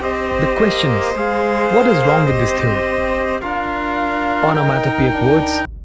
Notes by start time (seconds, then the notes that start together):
0.00 C4 G4 C5 D#5
0.60 A#3
1.14 G#3 G#4 F5
1.70 A#3
2.26 C4 G4 D#5
3.41 D4 F4 A#4 F5
4.54 D#4 G5
5.11 D4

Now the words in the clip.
The question is what is wrong with this theory? Onomatopoeic words